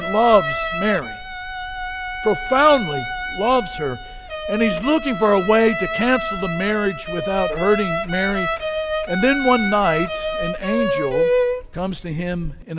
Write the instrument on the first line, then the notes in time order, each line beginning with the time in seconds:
violin
0.00 E5
1.01 F#5
4.29 D#5
4.82 E5
7.05 D#5
7.56 E5
8.08 F#5
8.34 E5
8.59 D#5
9.06 F#5
9.83 E5
10.07 D#5
10.62 C#5
11.10 B4